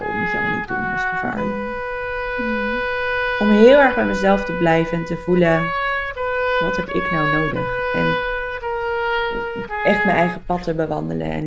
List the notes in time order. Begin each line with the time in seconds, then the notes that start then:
0.00 G#4
0.68 F#4
1.36 B4
5.43 C#5
6.15 B4
6.87 C#5
7.54 B4
8.61 A#4
9.69 G#4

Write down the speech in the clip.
oh, dat moet je allemaal niet doen, dat is gevaarlijk. Mm. Mm. Om heel erg bij mezelf te blijven en te voelen, wat heb ik nou nodig? En echt mijn eigen pad te bewandelen en